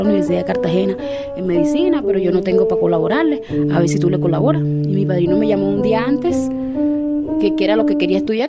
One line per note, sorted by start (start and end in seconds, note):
0.03 0.26 D4
0.26 0.49 C#4
0.49 0.98 B3
0.98 1.48 C#4
1.53 2.01 D4
2.01 2.49 G3
2.49 3.49 A3
3.49 5.24 D3
5.26 5.76 D4
5.76 6.26 B3
6.28 6.74 C4
6.74 7.24 D4
7.27 7.76 D#4
7.76 8.26 D4